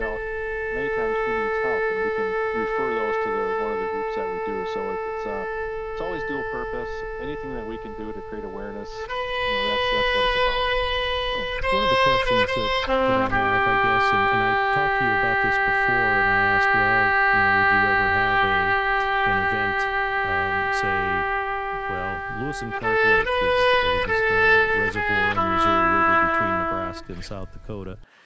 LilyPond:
\new Staff \with { instrumentName = "oboe" } { \time 4/4 \tempo 4 = 71 a'1~ | a'1~ | a'2~ a'8. b'4~ b'16~ | b'4.~ b'16 c''8. b'16 c''8 c'8 g'16~ |
g'1~ | g'1~ | g'2. a'8 b'8~ | b'8 a'4 gis'8 e'2 | }